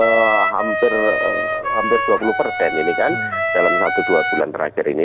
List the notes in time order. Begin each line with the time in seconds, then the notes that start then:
0.00 E5
0.58 D#5
1.63 C#5
2.21 F#5
3.31 E5
3.85 F#5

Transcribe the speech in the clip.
hampir hampir 20 persen ini kan dalam satu dua bulan terakhir ini.